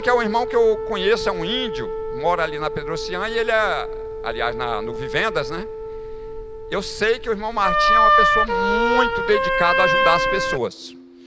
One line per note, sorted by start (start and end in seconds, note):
0.00 7.61 A4
7.62 8.47 D5
8.47 9.32 A#4
9.32 10.57 C5